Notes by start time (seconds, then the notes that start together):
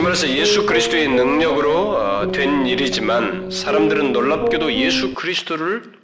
0.00 F#3
0.36 G#3
0.70 A#3
1.10 B3
1.45 C#4
2.19 F#3
3.66 G#3
4.40 A#3
4.74 C4